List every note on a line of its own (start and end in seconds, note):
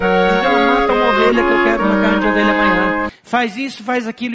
0.00 0.42 F#3
0.00 0.44 A#4
0.00 0.88 C#5
0.00 0.43 F#5
0.42 0.86 C#4
0.42 1.11 G#4
0.42 0.86 F5
0.86 1.32 G#3
0.86 1.32 C5
0.86 1.31 D#5
1.11 1.33 F#4
1.32 1.77 C#3
1.32 1.77 F4
1.32 1.77 G#4
1.32 2.20 C#5
1.77 2.22 G3
1.77 3.09 D#4
1.77 2.20 A#4
2.20 3.09 G#3
2.20 3.09 G#4
2.20 3.08 C5